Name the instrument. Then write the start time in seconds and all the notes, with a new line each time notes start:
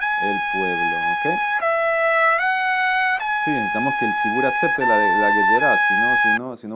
trumpet
0.00 G#5
1.60 E5
2.39 F#5
3.19 G#5
4.80 A5
5.59 G#5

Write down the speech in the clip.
el pueblo. ¿Ok? Sí, necesitamos que el Sibur acepte la, la Gezerá, si no, si, no, si no